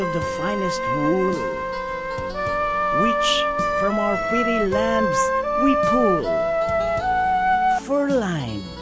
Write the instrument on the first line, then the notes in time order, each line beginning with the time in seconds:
flute
0.00 C5
2.33 D5
3.89 E5
4.70 C5
5.42 D5
6.24 E5
7.01 F#5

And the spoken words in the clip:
of the finest wool which from our pretty lambs we pull. Fur-lined